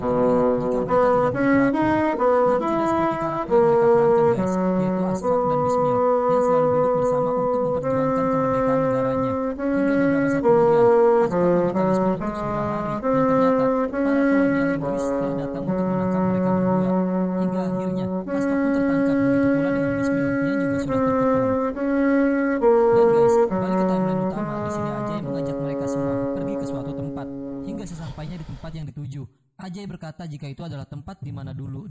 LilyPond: \new Staff \with { instrumentName = "bassoon" } { \time 4/4 \tempo 4 = 69 b,4 b8 cis'8 dis'8 b8 e'4 | ais4 fis4 b2~ | b4 c'2 cis'4 | ais4 f8 fis8 gis4 c'4 |
cis'4 cis4 fis2~ | fis4 cis'2. | c'4 cis'4 ais4 fis4 | gis4 cis2. | }